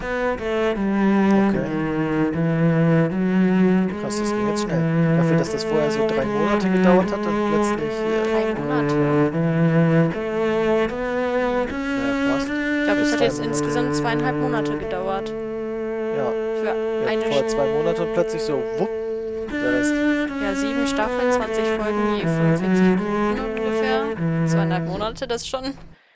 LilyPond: \new Staff \with { instrumentName = "cello" } { \time 4/4 \tempo 4 = 77 b8 a8 g4 dis4 e4 | fis4 gis4 e4 a4 | gis8 fis8 gis4 a4 d4 | e4 a4 b4 cis'4 |
d'4 d2 a4~ | a1~ | a4 d'4 cis'4 b8 a8 | gis8 e8 fis8 gis8 a4 e4 | }